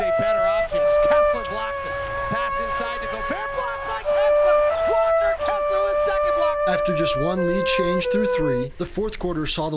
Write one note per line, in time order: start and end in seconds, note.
0.00 0.67 E5
0.70 1.33 D5
1.33 4.00 C#5
4.04 4.69 D5
4.69 5.36 E5
5.38 7.35 D5
7.35 8.02 C5
8.02 8.68 B4